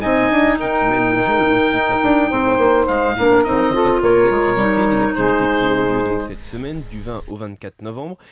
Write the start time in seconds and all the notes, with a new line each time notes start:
0.00 C4 D#4 D#5 G#5
0.30 D4
0.57 D#4 A#4 G5
1.14 D#3
1.71 D#4
2.02 D4
2.29 C4 C5
2.57 A#3
2.87 G#3 F5
3.16 A#3 D4 A#4
3.44 C4 D#4 D#5
3.72 F4 A4
4.01 A#3 A#4 C#5
4.29 G#3
4.55 G3 D#4
5.14 G#3 G#4 C5